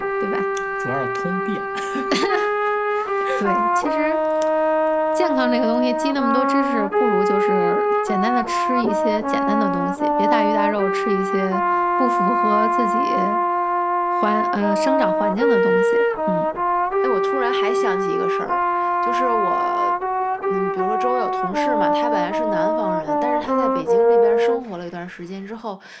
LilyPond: \new Staff \with { instrumentName = "trombone" } { \time 4/4 \tempo 4 = 78 g'2. gis'4 | g'8 f'8 dis'2. | cis'4 gis'4. fis'8 f'8 dis'8 | cis'4 d'4 g'4 f'4~ |
f'2. dis'4 | ais'4 dis'8 f'8 g'2 | f'2 fis'8 g'8 fis'4 | d'4 dis'4 d'8 c'8 ais4 | }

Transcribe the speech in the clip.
对吧？主要是通便。对，其实健康这个东西记那么多知识，不如就是简单的吃一些简单的东西，别大鱼大肉，吃一些不符合自己环呃生长环境的东西。嗯，哎，我突然还想起一个事儿，就是我，嗯，比如说周围有同事嘛，他本来是南方人，但是他在北京这边生活了一段时间之后，